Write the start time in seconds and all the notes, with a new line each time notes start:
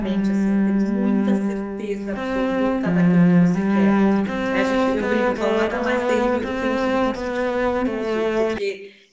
0.00 G3
2.16 C4
2.85 F3
3.54 G3
4.27 C4
5.00 B3
5.36 A3
5.70 B3
6.43 C4
7.14 B3
7.85 A3